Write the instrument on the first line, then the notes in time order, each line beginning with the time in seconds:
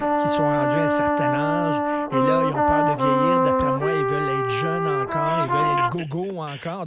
trombone
0.00 D4
2.10 C4
2.55 D4
2.97 C4
3.80 G4
5.07 E4
5.49 F4